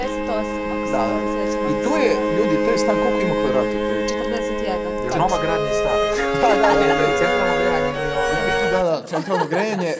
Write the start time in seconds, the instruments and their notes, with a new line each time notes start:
0.00 cello G#3, viola D#4, violin C5 G#5
5.28 viola G#4, violin D#5
6.16 cello C#4, violin C#5 F5
7.11 cello B3
7.94 cello A#3, viola A#4, violin F#5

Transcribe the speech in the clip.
48, ako se Da, da, dobro da. sećam. a I tu je, da. ljudi, to je stan, koliko ima kvadrata otprilike? 41. Je li nova gradnja i stara? Da, da, je, je je- centralno grejanje ili ovaj... Biti, da, da, centralno grejanje.